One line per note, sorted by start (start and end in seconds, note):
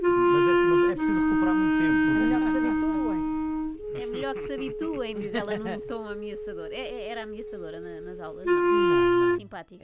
0.00 0.94 F4
0.94 3.75 D#4
3.75 8.44 G#4
8.44 9.37 F4